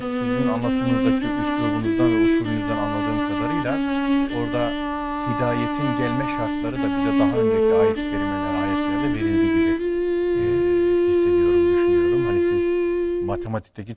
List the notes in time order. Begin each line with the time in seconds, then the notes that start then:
0.00 B3
0.63 C4
1.21 D4
1.83 E4
2.44 D4
3.66 C#4
4.29 D4
6.75 C#4
7.33 A3
7.96 D4
9.19 E4
9.79 F4